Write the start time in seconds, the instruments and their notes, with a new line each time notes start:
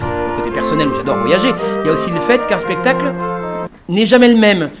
0.00 double bass A#3, trombone D4, clarinet F4, flute A#4
0.50 double bass A3, trombone C4, flute C5
0.79 clarinet G4
1.04 double bass G3, trombone F4, clarinet A4, flute D5
1.31 double bass F3
1.57 double bass G3, trombone A#3, clarinet G4, flute D#5
1.83 double bass A3, trombone C4
2.08 double bass A#3, trombone D4, clarinet F4, flute D5
2.35 trombone D#4, clarinet A#4
2.62 double bass F3, trombone F4, flute C5
2.88 trombone C4
3.18 trombone F4, clarinet A4
3.41 trombone D#4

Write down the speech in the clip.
le côté personnel où j'adore voyager, il y a aussi le fait qu'un spectacle, n'est jamais le même.